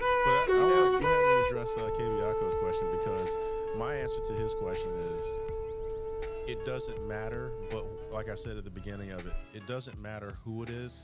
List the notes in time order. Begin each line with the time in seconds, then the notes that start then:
0.00 B4
0.48 F#4
1.02 B4
1.53 A4